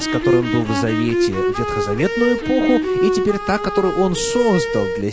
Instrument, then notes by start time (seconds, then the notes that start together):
viola
0.00 D#4
0.22 F4
0.42 D#4
0.66 C#4
0.86 D#4
1.10 F4
1.32 F#4
1.53 G#4
1.98 A#4
2.42 D#4
2.83 F#4
3.27 G#4
4.14 A#4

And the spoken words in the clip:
с которой он был в Завете в ветхозаветную эпоху, и теперь та, которую он создал для